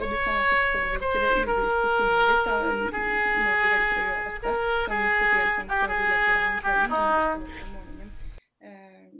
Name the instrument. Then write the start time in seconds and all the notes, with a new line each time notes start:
oboe
0.00 C#5
1.00 C5
1.46 A#4
2.92 G#4
4.42 A#4
4.89 G#4
5.68 G4
5.87 G#4
6.63 G4
6.89 D#4